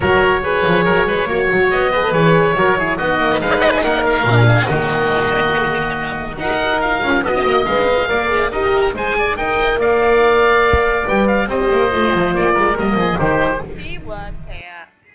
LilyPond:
<<
  \new Staff \with { instrumentName = "oboe" } { \time 4/4 \tempo 4 = 141 cis''1 | dis''4 cis''2 dis''4 | f''8 fis''16 gis''16 fis''8 f''4. dis''4~ | dis''2. fis''4 |
f''4 dis''4 f''2 | dis''8. ais''16 gis''4 g''4 f''4~ | f''2 g''8 f''8 dis''4~ | dis''4 d''4 dis''4 c''4 | }
  \new Staff \with { instrumentName = "oboe" } { \time 4/4 ais'4 b'4 ais'8 b'8 cis''4~ | cis''8 b'4. ais'8 gis'8 fis'4 | b'4 ais'4. gis'8 fis'4~ | fis'2. ais'4~ |
ais'4 dis''2 d''4 | ais'4 c''8 d''8 dis''4 d''4~ | d''2. c''4~ | c''4. ais'4 gis'8 g'4 | }
  \new Staff \with { instrumentName = "horn" } { \time 4/4 fis'4 gis'2 fis'4~ | fis'8 gis'16 a'16 gis'4 fis'8 e'8 dis'4~ | dis'2 d'4 ais4~ | ais2. dis'4~ |
dis'8 f'8 fis'4 b'4 ais'8 gis'8 | g'4 gis'4 ais'2~ | ais'2 b'4 g'4 | f'2 ais4 dis'4 | }
  \new Staff \with { instrumentName = "double bass" } { \time 4/4 fis4. f8 fis8 gis8 ais8 fis8 | b4 e4 fis4 b8 ais8 | gis4 ais4 ais,4 dis4~ | dis2. dis'4~ |
dis'8 cis'8 b8 ais8 gis4 ais4 | dis'4 gis4 dis'4 ais4~ | ais2 g4 c'8 ais8 | a8 f8 ais8 gis8 g8 f8 dis4 | }
>>